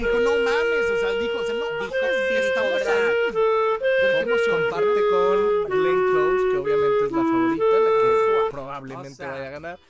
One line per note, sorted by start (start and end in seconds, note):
0.01 1.90 A#4
1.90 2.85 C5
2.85 3.32 A#4
3.32 3.80 A4
3.80 4.25 C5
4.25 4.72 A#4
4.74 5.67 G#4
5.67 6.61 F#4
6.61 7.09 G#4
7.10 7.57 E4
7.57 8.51 A4